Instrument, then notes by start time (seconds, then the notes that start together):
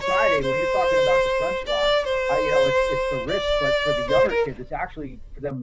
violin
0.00 C#5
0.42 C5
1.66 D5
2.04 C5
3.28 D5
4.08 C5
4.29 A#4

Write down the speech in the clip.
Friday, when you're talking about the front squat, I, you know, it's it's the wrist, but for the younger kids, it's actually for them